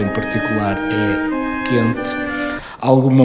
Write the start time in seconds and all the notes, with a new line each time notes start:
0.00 C4 D#4 D#5 G#5
0.32 D4
0.63 D#4 A#4 G5
1.30 C4 C5 G#5
1.94 B3 D4 D5 G5
2.28 F5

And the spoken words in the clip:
em particular é quente. Alguma